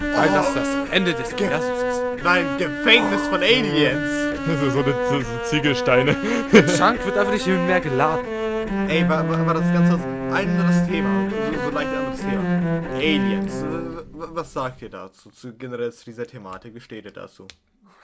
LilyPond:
\new Staff \with { instrumentName = "cello" } { \time 4/4 \tempo 4 = 138 d'4 cis'4 ais4 b4~ | b4 cis'4 d'2 | d4 d'4 cis'4 b4 | ais4 b4 cis'4 d'4 |
b4 c'4 b4 a4 | g8 f8 e4 f4 c4 | f4 g4 a8 b8 c'4 | g8 f8 e8 c8 g4 c4 | }